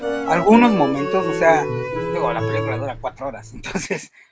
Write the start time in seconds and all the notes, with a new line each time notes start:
0.00 A#3 C#4 D5 F#5
0.24 C#5 E5
0.48 B3 D4 F#4 D5
0.73 E4 G#4
0.94 F#3 F#4 A4 C#5
1.20 E3
1.43 D3 B4
1.67 B2
1.92 E3 E4 G#4
2.37 A2 A4 C#5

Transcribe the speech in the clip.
Algunos momentos, o sea, digo, la película dura cuatro horas, entonces,